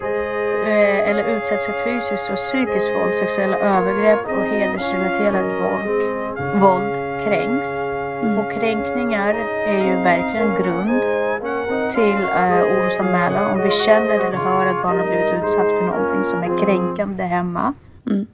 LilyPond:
<<
  \new Staff \with { instrumentName = "trumpet" } { \time 4/4 \tempo 4 = 113 dis''2 f''2~ | f''4 dis''2 cis''4 | dis''4 f''4 dis''2 | f''1~ |
f''4. dis''4 f''4. | fis''8 gis''4 fis''4 f''4 dis''8~ | dis''8 f''8 fis''8 dis''4. cis''4 | dis''4 c''4 ais'4 gis'4 | }
  \new Staff \with { instrumentName = "horn" } { \time 4/4 c''2 cis''2~ | cis''4 c''2 ais'4 | gis'8 fis'8 f'4 ais'4 gis'4~ | gis'1~ |
gis'2.~ gis'8 ais'8~ | ais'8 c''4 ais'4 gis'8 ais'8 c''8~ | c''8 cis''4. c''4 gis'4 | ais'4 gis'4 f'2 | }
  \new Staff \with { instrumentName = "trombone" } { \time 4/4 gis'1~ | gis'2. f'4 | dis'4 cis'2 c'4 | cis'1~ |
cis'4. dis'2 cis'8~ | cis'8 dis'4 cis'8 dis'8 f'8 fis'8 gis'8~ | gis'4. fis'16 f'16 fis'8 gis'16 fis'16 f'4 | dis'2 cis'4 c'4 | }
  \new Staff \with { instrumentName = "tuba" } { \time 4/4 gis2 cis'2~ | cis'4 gis2 ais4 | c'4 cis'4 fis4 gis4 | cis1~ |
cis8 cis'2 c'4 ais8~ | ais8 gis4 ais8 c'8 cis'4 gis8 | fis8 f8 cis8 gis4. cis4 | g4 gis4 ais4 f4 | }
>>